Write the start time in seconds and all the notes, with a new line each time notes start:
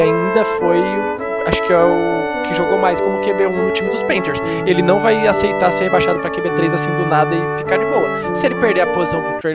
0.00 A3 E4 A4 C5
0.59 B3 D4 B4
0.89 G#4
1.17 C#4 E4 A4 E5
1.77 D4 F#5
2.07 C#4
2.33 B3 B4
2.65 A3
2.92 G3 E5
3.53 A3 C#4 A4
3.81 G3 B3
4.08 F#3 C#4
4.42 E3
4.68 D3 D4 F#5
5.30 G3 B4 E5
5.85 A3 C#4 A4
6.17 D5
6.46 D3 F#4
7.64 A3 C#4 E5
7.93 G3
8.20 F3 D4 D5
8.54 C#4
8.81 A#3 D4
9.11 G4